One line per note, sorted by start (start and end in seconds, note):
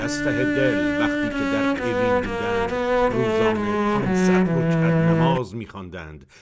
0.00 1.31 D4
1.31 1.76 C#4
1.78 2.23 B3
2.24 2.69 A#3
2.69 3.11 B3
3.11 3.55 A3
3.55 4.00 G#3
4.05 4.45 F#3
4.45 5.35 E3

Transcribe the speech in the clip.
از ته دل وقتی که در اوین بودند روزانه پانصد رکعت نماز میخواندند.